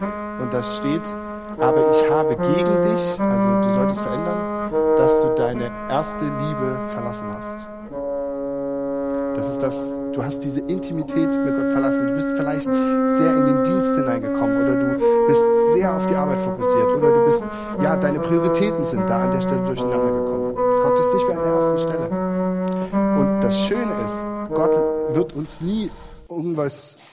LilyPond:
\new Staff \with { instrumentName = "bassoon" } { \time 4/4 \tempo 4 = 76 gis2 dis4 f4 | g4 gis4 dis4 gis4~ | gis2 cis2~ | cis2 cis'2 |
c'2 cis'4 ais4 | fis4 b8 ais8 gis8 fis8 e4 | fis4 b,4 b4 e4 | fis4 g4 gis4 dis4 | }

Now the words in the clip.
Und das steht, aber ich habe gegen dich, also du solltest verändern, dass du deine erste Liebe verlassen hast. Das ist das, du hast diese Intimität mit Gott verlassen. Du bist vielleicht sehr in den Dienst hineingekommen oder du bist sehr auf die Arbeit fokussiert oder du bist, ja, deine Prioritäten sind da an der Stelle durcheinander gekommen. Gott ist nicht mehr an der ersten Stelle. Und das Schöne ist, Gott wird uns nie irgendwas,